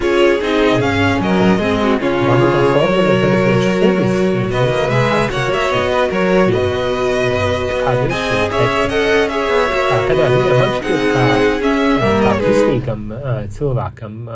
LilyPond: <<
  \new Staff \with { instrumentName = "violin" } { \time 4/4 \tempo 4 = 150 cis''4 dis''4 f''4 dis''4~ | dis''4 cis''2.~ | cis''2.~ cis''16 dis''8.~ | dis''16 e''4 fis''8 e''8 dis''4 cis''8.~ |
cis''16 dis''2.~ dis''8.~ | dis''16 gis''4 e''4 fis''4 e''8.~ | e''4~ e''16 dis''4.~ dis''16 fis''4~ | fis''4 e''4. dis''16 cis''16 b'4 | }
  \new Staff \with { instrumentName = "violin" } { \time 4/4 gis'2. ais'4 | gis'8 fis'8 f'2 ais'4~ | ais'2.~ ais'16 b'8.~ | b'4~ b'16 cis''4. b'8 ais'8.~ |
ais'16 b'2.~ b'8.~ | b'16 dis''4 cis''4 dis''4 cis''8.~ | cis''4~ cis''16 b'4.~ b'16 gis'4~ | gis'2 ais'4 gis'4 | }
  \new Staff \with { instrumentName = "viola" } { \time 4/4 f'4 dis'4 cis'2 | c'4 cis'4 gis'4 fis'4~ | fis'1~ | fis'16 gis'4 fis'2~ fis'8.~ |
fis'1~ | fis'16 gis'2 a'4 gis'8.~ | gis'16 fis'2~ fis'8. dis'4~ | dis'4 cis'4 ais4 dis'4 | }
  \new Staff \with { instrumentName = "cello" } { \time 4/4 cis'4 c'4 cis'4 fis4 | gis4 cis2 fis4~ | fis2.~ fis16 b8 ais16~ | ais16 gis4 ais4 b4 fis8.~ |
fis16 b,2. b8.~ | b16 c'4 cis'2~ cis'8 b16~ | b16 ais4 b4.~ b16 c'4~ | c'4 cis'4 g4 gis4 | }
>>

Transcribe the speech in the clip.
un, un varbūt tā formulēt arī priekš sevis, nu, kāds tad ir šis viedoklis, kāda ir šī perspektīva. Katrā ziņā man šķiet, kā, kā kristīgam cilvēkam